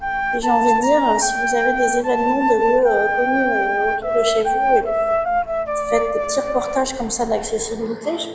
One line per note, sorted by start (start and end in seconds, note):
0.00 0.40 G5
0.42 0.81 A5
0.81 1.21 A#5
1.21 2.01 G5
2.02 2.83 A5
2.83 4.02 G5
4.02 4.42 E5
4.43 4.84 G5
4.84 5.24 E5
5.25 5.45 F5
5.46 5.66 E5
5.66 6.86 D5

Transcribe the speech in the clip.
Et j'ai envie de dire, si vous avez des événements, des lieux euh, connus euh, autour de chez vous et que vous faites des petits reportages comme ça d'accessibilité, je